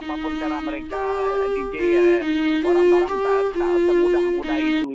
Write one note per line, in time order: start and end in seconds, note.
0.01 0.89 D#4
0.90 1.78 G4
1.79 2.20 F4
2.20 2.62 D#4
2.62 3.07 F4
3.08 3.52 G4
3.54 4.42 F4
4.43 4.84 D#4